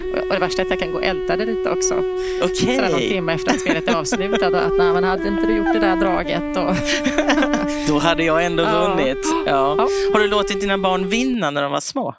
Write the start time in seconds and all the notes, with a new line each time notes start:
0.00 F#4
4.14 G4
5.17 E4
6.23 D4
8.30 G4